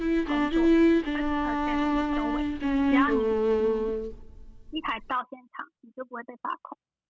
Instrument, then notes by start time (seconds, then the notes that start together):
viola
0.00 E4
0.27 D4
0.51 E4
1.05 D4
2.61 C#4
3.07 A3